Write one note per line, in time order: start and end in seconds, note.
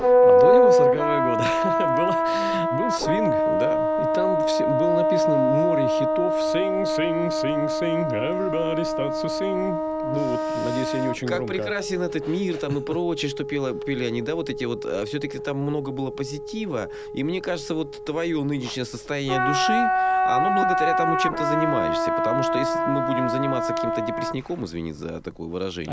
0.00 0.97 B3
0.97 3.00 E4
3.03 11.17 D#4
11.17 19.28 G#4
19.28 21.31 F#4
21.32 24.37 E4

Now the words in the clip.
А до него 40-е годы было, был свинг. Да. И там все, было написано море хитов. Sing, sing, sing, sing, everybody starts to sing. Ну, вот, надеюсь, я не очень Как громко. прекрасен этот мир там и прочее, что пела- пели они, да, вот эти вот, все-таки там много было позитива, и мне кажется, вот твое нынешнее состояние души, оно благодаря тому, чем ты занимаешься, потому что если мы будем заниматься каким-то депрессником, извини за такое выражение,